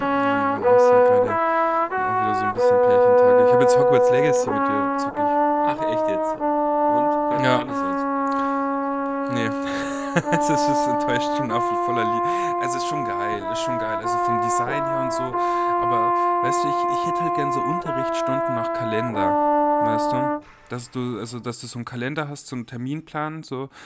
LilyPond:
\new Staff \with { instrumentName = "trombone" } { \time 4/4 \tempo 4 = 94 cis'4 b4 e'4 fis'4 | b2. cis'4 | d'4 dis'4 d'2 | cis'1 |
d'2 f'2~ | f'4 e'4 f'4 e'4 | f'1 | e'2 d'2 | }